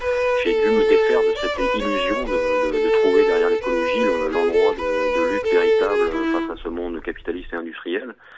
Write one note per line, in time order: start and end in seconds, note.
0.00 0.44 B4
0.44 1.35 A4
1.35 1.56 D5
1.56 1.79 B4
1.79 2.25 C#5
2.26 2.71 B4
2.71 3.61 A4
3.61 4.29 B4
4.31 4.52 G#4
4.52 4.75 A4
4.77 5.43 B4
5.43 5.88 A4
5.88 6.11 G#4
6.12 6.58 E4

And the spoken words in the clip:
j'ai dû me défaire de cette illusion de, de, de trouver derrière l'écologie l'endroit de, de, lutte véritable face à ce monde capitaliste et industriel,